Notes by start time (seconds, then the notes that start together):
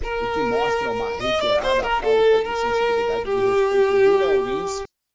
0.03 A#4
1.20 D#5
1.40 D5
1.63 C5
1.82 A#4
2.03 A4
2.44 A#4
3.24 G4